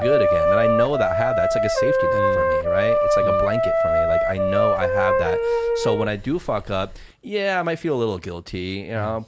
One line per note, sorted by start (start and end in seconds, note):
0.00 0.87 D5
0.91 1.75 E5
1.75 2.62 C5
2.62 3.47 D5
3.47 4.34 E5
4.36 4.79 D5
4.80 5.23 C5
5.23 6.10 A#4